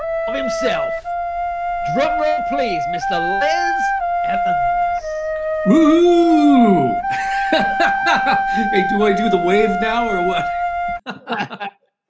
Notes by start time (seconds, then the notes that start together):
0.00 E5
1.04 F5
3.00 G5
4.00 F5
5.00 D#5
6.03 F5
7.01 G5
8.99 F5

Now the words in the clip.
of himself. Drum roll, please, Mr. Les Evans. Woo! hey, do I do the wave now or what? I